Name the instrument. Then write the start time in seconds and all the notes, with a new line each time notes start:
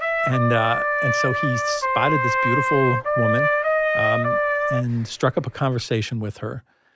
trumpet
0.00 E5
0.32 D5
1.81 C5
3.05 D5
3.63 D#5
4.23 D5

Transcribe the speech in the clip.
And uh, and so he spotted this beautiful woman um, and struck up a conversation with her,